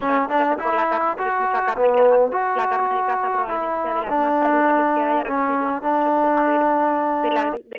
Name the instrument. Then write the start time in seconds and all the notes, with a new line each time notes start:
trombone
0.00 C#4
0.29 D4
0.59 E4
1.18 F#4
1.75 B3
2.31 F#4
3.48 E4
4.09 D4
5.27 C#4
5.81 D4